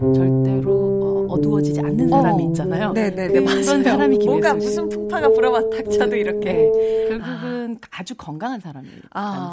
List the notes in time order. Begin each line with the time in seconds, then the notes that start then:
0.00 C3
0.64 G3
1.33 D3
1.97 E3
2.61 F#3
3.27 G3
3.92 G#3
5.20 A3
5.85 G#3
6.52 A3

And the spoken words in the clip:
절대로 어, 어두워지지 않는 사람이 어. 있잖아요. 네네네 그, 맞아요. 그런 사람이 김혜수 뭐가 씨. 무슨 풍파가 불어와 닥쳐도 이렇게. 네. 결국은 아 주 건강한 사람이라는 아.